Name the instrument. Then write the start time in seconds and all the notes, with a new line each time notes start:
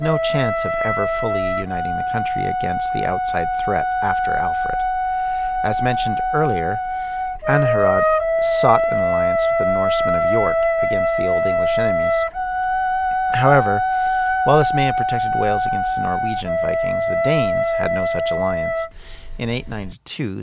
flute
0.00 E5
1.63 F#5
7.42 D#5
8.19 E5
12.32 F#5
16.44 E5